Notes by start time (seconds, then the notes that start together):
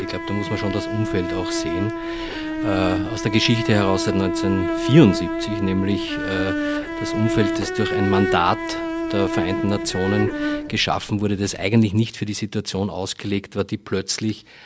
0.00 E4
2.32 D#4
3.04 E4
6.07 D4
6.85 E4
7.64 F#4
8.37 E4
9.89 F#4
10.29 D4